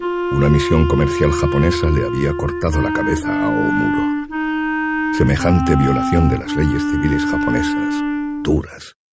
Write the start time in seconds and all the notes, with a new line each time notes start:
0.00 F4
2.68 D#4
3.19 D4
4.28 D#4
5.35 C4
6.44 D4